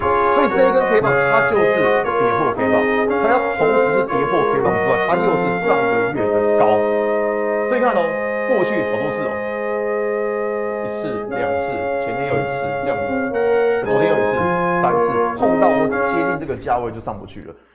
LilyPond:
<<
  \new Staff \with { instrumentName = "trumpet" } { \time 4/4 \tempo 4 = 117 cis''4. dis''8 f''4 dis''4 | cis''4 dis''4 f''2 | cis''4 dis''4 f''2 | dis''1~ |
dis''1~ | dis''2 f''2~ | f''2 fis''4 gis''4~ | gis''4 cis''4 dis''4 f''4 | }
  \new Staff \with { instrumentName = "horn" } { \time 4/4 gis'4 ais'8 c''8 cis''4 c''4 | ais'4 gis'4. ais'8 c''4 | ais'2 a'4 ais'4 | c''1~ |
c''1~ | c''2 cis''2~ | cis''2. c''4~ | c''4 ais'4 gis'2 | }
  \new Staff \with { instrumentName = "trombone" } { \time 4/4 f'4 fis'4 gis'4. fis'8 | f'4 dis'4 cis'4 c'4 | f'4 fis'4 c'4 cis'4 | dis'2. gis'4~ |
gis'1~ | gis'1~ | gis'2 ais'4 dis'4 | f'2 dis'4 cis'4 | }
  \new Staff \with { instrumentName = "tuba" } { \time 4/4 cis'4 fis4 cis4 gis4 | ais4 c'4 cis'4 a4 | ais8 gis8 fis4 f4 ais4 | gis1~ |
gis1~ | gis2 cis'2 | cis4 cis'8 c'8 ais4 gis4 | f4 ais4 c'4 cis'4 | }
>>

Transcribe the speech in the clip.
所以这一根 K 棒它就是跌破 K 棒，它要同时是跌破 K 棒之外，它又是上个月的高。所以看哦，过去好多次哦，一次、两次，前天又一次，这样子，昨天又一次，三次碰到或接近这个价位就上不去了。